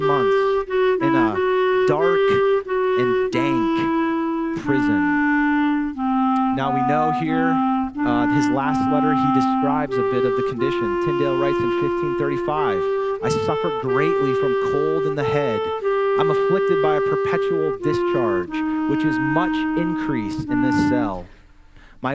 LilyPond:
\new Staff \with { instrumentName = "clarinet" } { \time 4/4 \tempo 4 = 91 g'4 fis'8 e'8 fis'4 g'4 | fis'4 e'2 d'4~ | d'4 c'4 b4 c'4 | d'4 c'2 g'4 |
f'2. g'4 | a'4 g'2 a'4 | g'2. f'4 | dis'2. d'4 | }